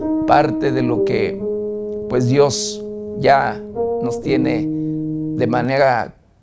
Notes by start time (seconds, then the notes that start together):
0.00 D#4
0.94 G3
1.38 G#3
3.75 A#3
4.25 D#3